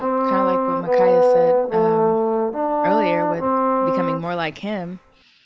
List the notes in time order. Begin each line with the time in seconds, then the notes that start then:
0.00 C4
0.84 B3
1.68 A3
2.52 D4
3.37 C4